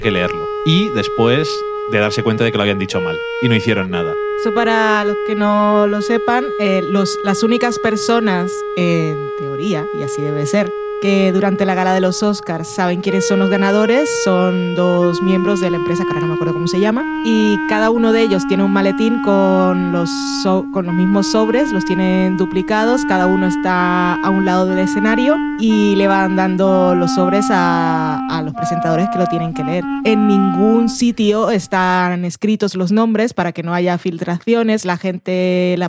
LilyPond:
\new Staff \with { instrumentName = "clarinet" } { \time 4/4 \tempo 4 = 62 gis'2. ais'4 | gis'1~ | gis'1~ | gis'4. ais'2 f'8~ |
f'4. dis'4 cis'4.~ | cis'4. dis'2 d'8~ | d'8 dis'4 d'4 dis'4 c'8~ | c'4. ais4 c'16 cis'16 c'4 | }